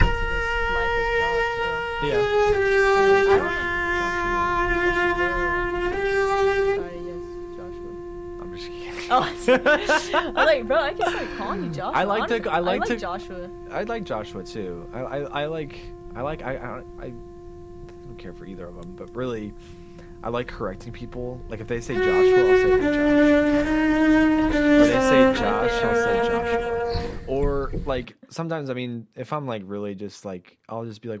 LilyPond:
\new Staff \with { instrumentName = "cello" } { \time 4/4 \tempo 4 = 71 ais'2~ ais'8 gis'8 g'4 | f'2. g'4 | f'1~ | f'1~ |
f'1~ | f'1~ | f'2 fis'4 d'4 | dis'4 d'8 c'8 ais2 | }